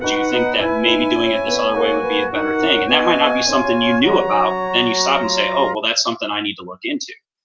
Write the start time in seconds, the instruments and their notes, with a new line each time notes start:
0.00 tuba D#4, trombone F#4, horn B4, trumpet F#5
0.31 tuba B3, trombone D#4
0.58 trombone E4, tuba E4, trumpet G#5
0.85 tuba D#4
1.14 tuba C#4, horn C#5
1.46 tuba B3
1.74 tuba A#3, trombone F#4
2.01 horn B4
2.31 tuba D#4, horn A#4, trumpet F#5
2.62 tuba C#4
2.87 tuba B3, horn D#5, trumpet G#5
3.46 tuba C#4, trombone F4, horn C#5
4.01 tuba F#3, trombone F#4, trumpet A#5
5.22 trombone F4